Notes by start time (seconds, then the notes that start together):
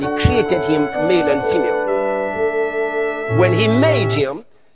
0.00 D4 F#4 A4 F#5
0.45 C#4 E4
0.92 B3 D4 D5
1.39 A3 B4
1.85 G3 E5
2.34 A3 A4
3.26 A2 C#4
3.74 G4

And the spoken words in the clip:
he created him male and female. When he made him,